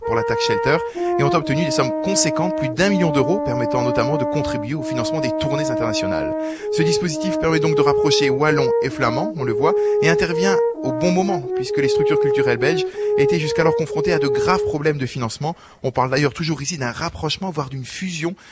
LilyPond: \new Staff \with { instrumentName = "horn" } { \time 4/4 \tempo 4 = 130 ais'2 f'4 dis'4~ | dis'2 d'2~ | d'2~ d'16 dis'4.~ dis'16~ | dis'2~ dis'16 gis'4 dis'8.~ |
dis'16 gis'2 ais'4 dis'8.~ | dis'16 gis'2 ais'4 dis'8.~ | dis'16 f'8 fis'8 gis'2 fis'8. | gis'4 ais'4 gis'2 | }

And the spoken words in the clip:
pour l'attaque Shelter et ont obtenu des sommes conséquentes, plus d'un million d'euros, permettant notamment de contribuer au financement des tournées internationales. Ce dispositif permet donc de rapprocher Wallon et Flamand, on le voit, et intervient au bon moment, puisque les structures culturelles belges étaient jusqu'alors confrontées à de graves problèmes de financement. On parle d'ailleurs toujours ici d'un rapprochement, voire d'une fusion